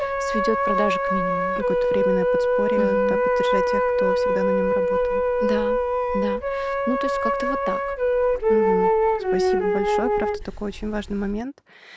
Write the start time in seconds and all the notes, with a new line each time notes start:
0.00 C#5
1.60 B4
6.40 C#5
7.97 B4
8.41 A4
9.20 F#4
9.60 G#4